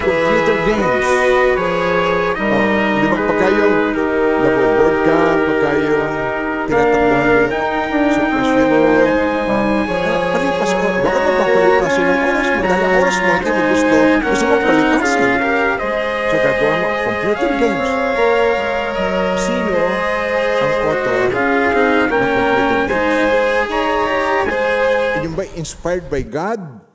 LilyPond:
<<
  \new Staff \with { instrumentName = "trumpet" } { \time 4/4 \tempo 4 = 76 e''4 dis''4 cis''4 dis''4 | b'4 ais'2.~ | ais'8 f''4 g''2 gis''8~ | gis''2 ais''4 gis''4 |
ais''4 gis''4 fis''4 f''4 | dis''2 f''2 | dis''2. f''4 | g''4 gis''4 ais''4 gis''4 | }
  \new Staff \with { instrumentName = "violin" } { \time 4/4 b'2. ais'4 | gis'4 g'2.~ | g'8 ais'2 c''4.~ | c''8 cis''2.~ cis''8~ |
cis''4 c''4 ais'4 gis'8 ais'8 | c''2 cis''2~ | cis''4 c''2 gis'4 | ais'4 c''4 cis''4 c''4 | }
  \new Staff \with { instrumentName = "cello" } { \time 4/4 gis'4 fis'4 gis'4 dis'4~ | dis'1~ | dis'8 d'4 dis'2~ dis'8~ | dis'8 gis'4. fis'4 f'4 |
fis'8 f'8 dis'4 cis'8 dis'8 f'8 g'8 | gis'2. ais'4~ | ais'4 gis'4. fis'8 f'8 dis'8 | cis'4 dis'8 gis'4 g'8 gis'4 | }
  \new Staff \with { instrumentName = "bassoon" } { \time 4/4 e4 b4 f4 g4 | gis4 dis2~ dis8 dis'8~ | dis'8 ais4 dis'8 d'8 c'8 ais8 gis8 | g8 f4 fis8 gis8 ais8 cis'4 |
fis4 gis4 ais8 c'8 cis'4 | gis2 cis'8 c'8 ais8 gis8 | fis4 gis2 cis'8 c'8 | ais4 gis4 dis'4 gis4 | }
>>